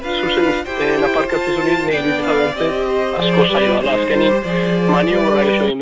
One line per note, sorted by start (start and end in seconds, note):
0.00 0.66 D4
0.00 0.66 F4
0.00 0.63 B4
0.00 0.65 F5
0.63 1.27 E4
0.63 1.29 G4
0.63 1.90 C5
0.63 1.28 G5
1.27 1.90 F4
1.27 1.92 F4
1.27 1.90 A5
1.90 2.52 B3
1.90 2.55 D4
1.90 2.86 D5
1.90 2.22 G5
2.22 2.54 F5
2.52 3.16 C4
2.52 3.18 G4
2.52 3.19 D#5
2.87 3.48 C5
3.17 3.49 F3
3.17 3.48 G#4
3.17 3.81 D5
3.48 3.80 G3
3.48 3.64 G4
3.48 3.80 B4
3.65 3.81 F4
3.81 4.10 G#3
3.81 4.13 D#4
3.81 5.07 C5
3.81 4.43 C5
4.10 4.41 G3
4.10 4.28 F4
4.28 4.44 G4
4.43 5.08 F3
4.43 5.08 G#4
4.43 5.69 D5
5.08 5.71 G3
5.08 5.71 G4
5.08 5.71 B4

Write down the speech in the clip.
zuzen en aparkatzen zuni, ne iruditzen zabentzet, asko zaio dala. Azkenin maniobra gexo egin